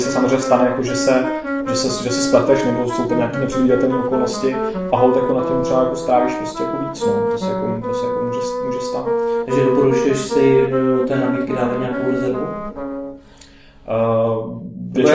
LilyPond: \new Staff \with { instrumentName = "bassoon" } { \time 4/4 \tempo 4 = 146 cis'4 c'4 cis'4 dis'8 cis'8 | c'8 gis8 cis'4 dis'4 e'8 dis'8 | cis'8 c'8 cis'8 b8 a8 gis8 a8 fis8 | b4 e2 dis'4 |
e'4 ais4 fis4 b4~ | b2 ais4 b4 | ais8 gis8 ais4 c'4 cis'4 | gis4 cis'4 gis4 cis4 | }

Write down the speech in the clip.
se samozřejmě stane, jako že se že se, že se spleteš, nebo jsou tam nějaké nepředvídatelné okolnosti a hold jako nad tím třeba jako strávíš prostě jako víc, no. To se jako, to se jako může, může stát. Takže doporučuješ si do té nabídky dávat nějakou rezervu? Uh, většinou,